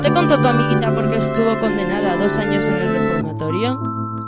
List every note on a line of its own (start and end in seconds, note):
0.00 0.82 B3
0.00 1.61 G4
0.00 0.80 D5
0.00 0.81 G5
0.82 1.61 C4
0.82 2.42 C5
0.82 1.63 E5
1.61 2.01 F4
1.61 3.21 A5
2.02 2.42 E4
2.02 2.41 G4
2.41 2.81 D4
2.41 3.21 A4
2.41 2.82 F5
2.81 3.21 C4
2.81 3.21 E5